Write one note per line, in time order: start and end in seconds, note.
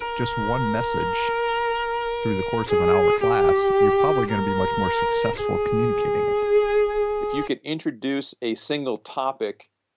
0.00 2.67 A#4
2.68 3.20 G#4
3.20 4.28 G4
4.28 5.35 A#4
5.37 7.48 G#4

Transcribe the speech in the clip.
just one message through the course of an hour class, you're probably going to be much more successful communicating it if you can introduce a single topic,